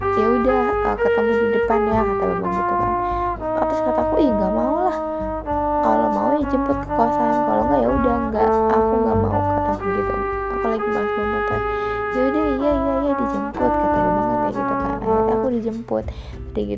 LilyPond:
\new Staff \with { instrumentName = "trombone" } { \time 4/4 \tempo 4 = 124 g'4 gis'4 ais'4. gis'8 | g'4 f'2 dis'4~ | dis'2.~ dis'16 d'8.~ | d'4~ d'16 cis'4 d'4.~ d'16~ |
d'16 cis'4 a2 d'8.~ | d'16 g'2 gis'4.~ gis'16~ | gis'2 e'4 cis'4 | d'2 cis'4 a4 | }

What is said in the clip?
ya udah uh, ketemu di depan ya kata babang gitu kan. Terus kataku ih nggak mau lah kalau mau ya jemput ke kosan kalau enggak ya udah enggak aku nggak mau kataku gitu. Aku lagi malas bawa motor. Ya udah iya iya iya dijemput kata babang kan kayak gitu kan. Akhirnya aku dijemput. Jadi